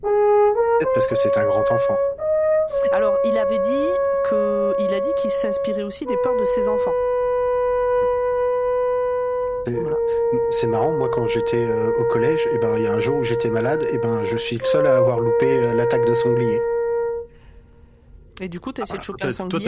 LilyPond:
\new Staff \with { instrumentName = "horn" } { \time 4/4 \tempo 4 = 111 gis'4 ais'8 c''8 cis''2 | dis''4 cis''2.~ | cis''2.~ cis''16 b'8.~ | b'1~ |
b'2 ais'2~ | ais'1~ | ais'2. c''4 | ais'1 | }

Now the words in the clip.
Peut-être parce que c'est un grand enfant. Alors, il avait dit que, il a dit qu'il s'inspirait aussi des peurs de ses enfants. C'est Voilà. c'est marrant, moi quand j'étais euh, au collège, et ben il y a un jour où j'étais malade, et ben je suis le seul à avoir loupé euh, l'attaque de sanglier. Et du coup, t'as essayé de choper un Toi, toi, sanglier.